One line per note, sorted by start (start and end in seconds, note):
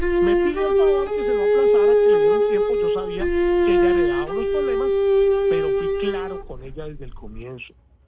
0.00 0.54 F4
0.54 1.06 G4
1.06 3.19 G#4
3.19 4.26 F4
4.27 6.41 G4